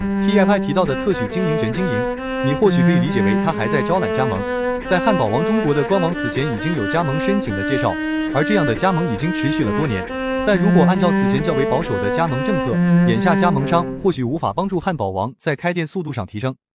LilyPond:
\new Staff \with { instrumentName = "cello" } { \time 4/4 \tempo 4 = 137 g2 c'8 b8 a4 | b4 c'4 f4 g4 | gis4 a4 b4 c'4 | a4 ais8 c'8 d'8 ais8 dis'8 d'8 |
c'4 d'4 dis'4 d'4 | ais4 dis'4 gis8 ais8 c'4 | f4 g4 a4 b4 | c'4 f4 g4 c4 | }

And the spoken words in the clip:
TFI 提到的特许经营权经营，你或许可以理解为他还在招揽加盟。在汉堡王中国的官网此前已经有加盟申请的介绍，而这样的加盟已经持续了多年。但如果按照此前较为保守的加盟政策，眼下加盟商或许无法帮助汉堡王在开店速度上提升。